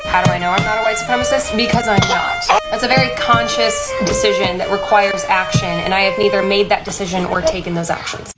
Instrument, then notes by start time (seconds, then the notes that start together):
violin
0.00 D#5
0.39 F5
1.06 D5
1.45 D#5
1.76 F5
2.48 D#5
3.18 D5
3.86 C5
4.63 D5
5.29 D#5
5.99 C5